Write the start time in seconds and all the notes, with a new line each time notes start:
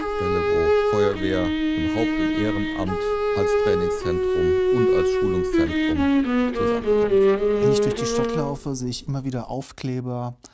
0.00 G#4
1.14 D#4
2.87 G#4
4.01 F#4
5.53 E4
5.68 D#4
5.95 C#4
6.25 B3
6.54 A#3
6.83 G#3
7.10 G3
7.37 G#3
7.97 A#3